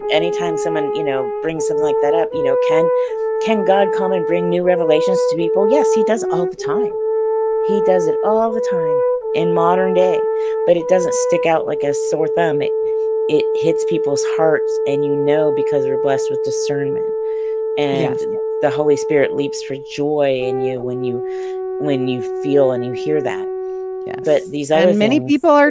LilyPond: \new Staff \with { instrumentName = "horn" } { \time 4/4 \tempo 4 = 78 gis'2 a'4 b'4 | a'2 b'4 a'4 | fis'8 gis'8 a'2 b'4 | a'2 b'4 a'4~ |
a'1~ | a'1~ | a'2~ a'8 g'8 fis'4~ | fis'1 | }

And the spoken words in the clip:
anytime someone, you know, brings something like that up, you know, can can God come and bring new revelations to people? Yes, he does all the time. He does it all the time in modern day, but it doesn't stick out like a sore thumb. It it hits people's hearts and you know because we're blessed with discernment. And Yes. the Holy Spirit leaps for joy in you when you when you feel and you hear that. Yes. But these other and many people are